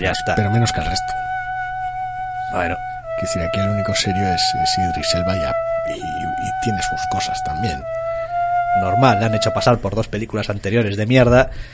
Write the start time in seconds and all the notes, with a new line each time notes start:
0.00 F#5
3.02 E5
4.01 F#5
4.98 E5
5.98 F#5
7.80 E5
8.26 F5
9.22 E5